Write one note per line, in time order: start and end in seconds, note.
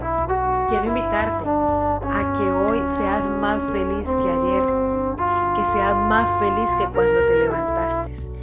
0.00 0.28 E4
0.28 0.86 F#4
0.86 1.43 E4
1.43 2.01 D4
2.03 4.03 C#4
4.03 5.17 C4
5.17 6.90 F4
6.94 7.50 A#4
7.50 8.07 E4